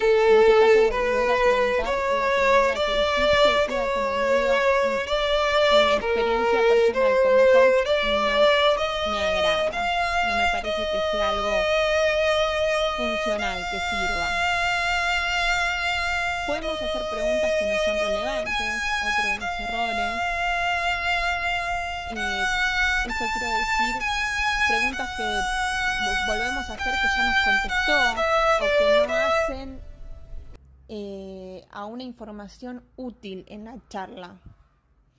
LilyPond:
\new Staff \with { instrumentName = "violin" } { \time 4/4 \tempo 4 = 65 a'4 b'4 cis''4 d''4 | cis''4. d''4 ais'4 c''8~ | c''8 d''4 dis''4 f''4 dis''8~ | dis''2~ dis''8 f''4.~ |
f''2 dis''2 | gis''4 f''2. | fis''4 a''4 gis''4 fis''4~ | fis''4 g''4 fis''8 e''8 d''8 e''8 | }